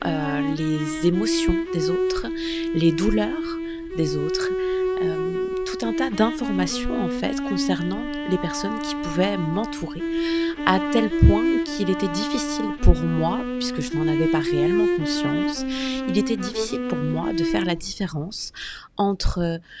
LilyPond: \new Staff \with { instrumentName = "viola" } { \time 4/4 \tempo 4 = 108 cis'4 dis'4 e'4 fis'4 | e'2. fis'4~ | fis'2~ fis'8 e'8 dis'8 cis'8 | b4 cis'4 d'2~ |
d'2 e'4 d'4 | e'4 d'2 b4~ | b4 e'4 f'4 d'4 | c'4. b16 a16 b4 e'4 | }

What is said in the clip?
euh, les émotions des autres, les douleurs des autres, tout un tas d'informations en fait concernant les personnes qui pouvaient m'entourer, à tel point qu'il était difficile pour moi, puisque je n'en avais pas réellement conscience, il était difficile pour moi de faire la différence entre